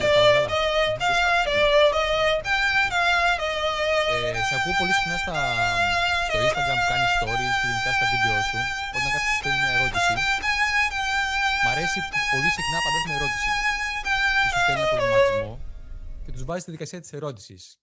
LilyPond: \new Staff \with { instrumentName = "violin" } { \time 4/4 \tempo 4 = 124 d''4 dis''4 f''4 d''4 | dis''4 g''4 f''4 dis''4~ | dis''4 g''2 f''4~ | f''4 dis''8 f''4. g''4~ |
g''2~ g''8 gis''4 g''8~ | g''8 f''8 g''8 gis''4 g''4.~ | g''4 gis''4 ais''4 gis''4~ | gis''4 g''4 f''8 dis''8 cis''4 | }